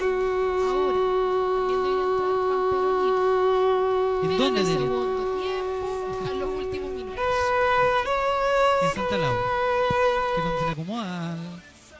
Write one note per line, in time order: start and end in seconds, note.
0.00 7.16 F#4
7.16 8.05 B4
8.05 8.95 C#5
8.96 10.73 B4